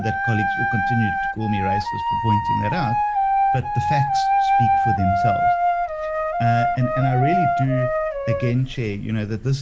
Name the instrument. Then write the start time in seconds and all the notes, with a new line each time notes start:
flute
0.00 G5
1.38 G#5
1.84 A#5
2.71 G#5
3.14 G5
3.62 G#5
4.08 G5
4.97 F5
5.87 D#5
6.32 F5
6.78 D#5
7.00 F5
7.09 F#5
7.20 F5
7.66 D#5
8.11 C#5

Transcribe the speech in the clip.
that colleagues will continue to call me racist for pointing that out, but the facts speak for themselves. Uh, and and I really do again, chair, you know that this